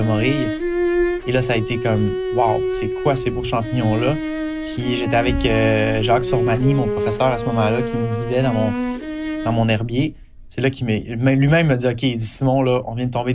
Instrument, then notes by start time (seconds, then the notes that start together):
viola
0.00 D#4
0.59 F4
1.22 F#4
3.59 D#4
4.81 C#4
5.99 F#3
6.59 G#3
7.19 A#3
8.39 B3
9.00 D#4